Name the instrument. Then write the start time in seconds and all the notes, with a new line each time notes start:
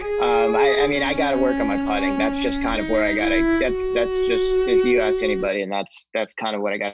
viola
0.00 G#4
0.93 C#4
2.74 D#4
3.20 E4
3.64 F#4